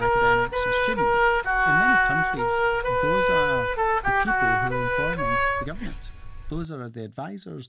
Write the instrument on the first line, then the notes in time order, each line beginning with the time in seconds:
oboe
0.00 A#4
0.52 B4
0.96 A#4
1.44 F#4
2.37 A#4
2.83 B4
3.76 A4
4.03 G4
4.25 F#4
4.70 B4
5.16 C#5